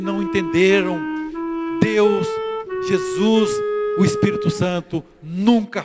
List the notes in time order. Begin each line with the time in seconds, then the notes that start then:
0.00 E4
0.65 D#4
1.30 E4
2.00 A4
2.66 F#4
3.31 G#4